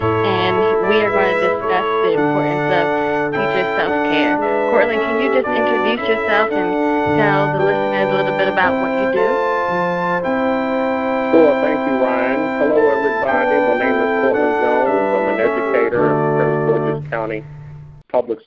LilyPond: <<
  \new Staff \with { instrumentName = "trumpet" } { \time 4/4 \tempo 4 = 113 cis''4. d''8 e''4 cis''4 | fis''2~ fis''16 g''4 fis''8.~ | fis''16 e''2 d''4 e''8.~ | e''16 fis''2 g''4.~ g''16~ |
g''4~ g''16 a''2 g''8.~ | g''1 | a''4 g''2 fis''4 | e''2 d''2 | }
  \new Staff \with { instrumentName = "horn" } { \time 4/4 a'2 b'4 a'4~ | a'1~ | a'16 b'4 a'8 g'8 fis'4 a'8.~ | a'2~ a'16 b'4.~ b'16~ |
b'16 c''2.~ c''8.~ | c''1~ | c''4 b'4 a'2 | b'4 a'8 g'8 fis'2 | }
  \new Staff \with { instrumentName = "trombone" } { \time 4/4 e'1 | d'2~ d'16 e'4 d'8.~ | d'4~ d'16 cis'4 d'4 e'8.~ | e'16 d'2.~ d'8.~ |
d'16 e'4 f'2 e'8.~ | e'1~ | e'4 d'4 e'4 d'4~ | d'4 cis'4 a2 | }
  \new Staff \with { instrumentName = "tuba" } { \time 4/4 a,4 a4 gis4 a4 | d4 d'4~ d'16 cis'4 d'8.~ | d'16 gis4 a4 b4 cis'8.~ | cis'16 d'4 d4 g4.~ g16~ |
g16 c'4 a4 f4 c'8.~ | c'1 | a4 b4 c'4 d'4 | g4 a4 d2 | }
>>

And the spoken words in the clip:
and we are going to discuss the importance of teacher self-care. Courtland, can you just introduce yourself and tell the listeners a little bit about what you do? Sure. Thank you, Ryan. Hello, everybody. My name is Courtland Jones. I'm an educator in Prince George's County Public